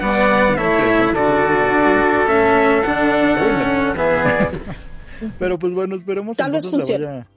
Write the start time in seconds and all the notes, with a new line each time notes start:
0.00 G3 B3 D5 F#5
0.56 A3 E4 C#5 E5
1.13 D3 F#4 A4 D5
1.68 D4
2.26 A3 C#4 E5
2.82 D3 D4 F#5
3.38 C#4
3.93 E3 B3 G#4 E5
4.23 D5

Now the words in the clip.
Ah, suena interesante hacer huevos revueltos con chocomil. Lo voy a intentar. Pero pues bueno, esperemos Tal vez funcione.